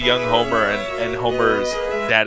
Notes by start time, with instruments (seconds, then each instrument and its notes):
0.00 cello E4, viola G#4, violin B4 E5
0.23 cello D#4
0.42 cello C#4, violin C#5
0.64 cello B3
0.85 cello A#3, viola F#4
1.28 cello B3, violin B4 D#5
1.71 cello A#3, viola G#4
1.90 cello G#3, violin E5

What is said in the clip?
young Homer and and Homer's dad